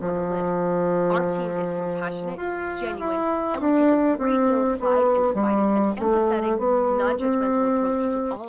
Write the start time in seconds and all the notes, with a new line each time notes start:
0.00 F3
2.36 F4
2.99 E4
3.59 D4
4.18 C4
4.79 B3
5.34 G3
5.99 A3
6.57 B3
7.17 C4